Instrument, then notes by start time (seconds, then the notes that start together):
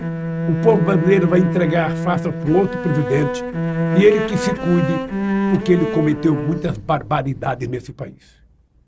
cello
0.00 E3
2.49 B3
3.53 E3
4.05 A3
4.30 B3
4.56 C4
5.09 G3
5.59 A3
6.13 D3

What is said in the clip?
O povo brasileiro vai entregar farsa para um outro presidente. E ele que se cuide, porque ele cometeu muitas barbaridades nesse país.